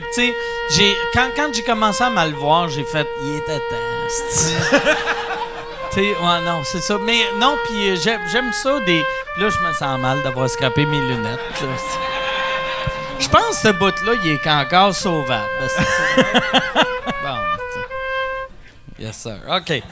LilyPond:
\new Staff \with { instrumentName = "oboe" } { \time 4/4 \tempo 4 = 104 ais'2. c''4 | ais'1~ | ais'2 c''2 | ais'2 gis'4 c''4 |
d''4 c''4 ais'2 | c''2. d''4~ | d''2 c''2~ | c''4 b'8 cis''8 d''8 b'8 c''4 | }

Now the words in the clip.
que, tu sais, quand, quand j'ai commencé à mal voir, j'ai fait, il était temps. ouais, non, c'est ça. Mais non, puis euh, j'aime, ça. Des... Puis là, je me sens mal d'avoir scrappé mes lunettes. Je pense que ce bout-là, il est encore sauvable. bon. c'est- Yes, sir. OK.